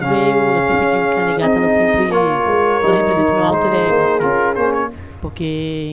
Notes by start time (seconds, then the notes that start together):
0.00 C#3 C#4 G#4 F5
0.72 C#4
1.39 C4 D#4 D#5
2.09 A#3 F4 A#4 C#5
2.45 G#3
2.81 G3 D#4
3.13 D#3
3.48 G#3 G#4 C5
3.89 A#3
4.19 C#4 F4 A#4
4.55 A#3 C#4 C5
4.73 C#5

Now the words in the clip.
veio, eu sempre digo que a Negata, ela sempre, ela representa meu alter ego, assim. Porque